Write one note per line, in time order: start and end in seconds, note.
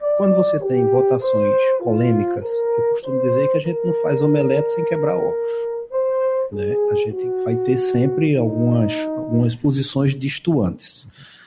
0.00 0.61 D5
0.61 1.20 G4
1.20 1.80 C5
1.80 2.40 F4
2.41 3.02 A#4
3.03 3.63 C5
3.64 5.90 A#4
5.90 6.51 C5
6.52 7.10 G#4
7.10 8.31 F#4
8.34 9.55 D#4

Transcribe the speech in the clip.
quando você tem votações polêmicas, eu costumo dizer que a gente não faz omelete sem quebrar ovos. Né? A gente vai ter sempre algumas, algumas posições distoantes.